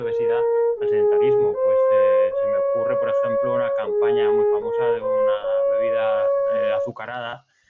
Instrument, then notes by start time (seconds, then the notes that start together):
horn
0.00 A#4
0.77 G#4
1.53 C5
2.30 C#5
3.84 G#4
4.61 A#4
5.00 C5
5.41 C#5